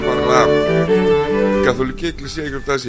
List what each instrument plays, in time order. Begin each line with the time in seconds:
0.00 cello D3, viola A3, violin F#4 D5
0.66 cello E3, violin G4
0.87 cello F#3, viola D4, violin A4
1.08 cello D3
1.29 cello G3, violin B4
1.51 violin G4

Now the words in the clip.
Βαρλάμ. Η Καθολική Εκκλησία γιορτάζει